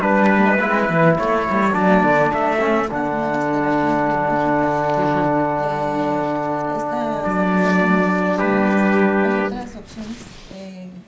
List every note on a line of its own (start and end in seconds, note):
0.00 0.58 G3
0.00 0.58 D4
0.00 1.16 B4
0.60 0.89 G#3
0.60 1.71 E4
0.89 1.18 E3
1.16 1.48 A3
1.16 8.37 A4
1.16 1.74 C#5
1.50 1.75 G3
1.71 2.03 F#3
1.71 2.58 D4
1.71 2.32 D5
2.03 2.32 D3
2.33 2.91 A3
2.33 2.91 E5
2.59 2.88 C#4
2.90 7.24 D3
2.90 9.53 D4
2.90 7.23 F#5
7.23 8.38 F#3
7.23 8.38 D5
8.37 9.53 G3
8.37 9.52 G4
8.37 9.53 B4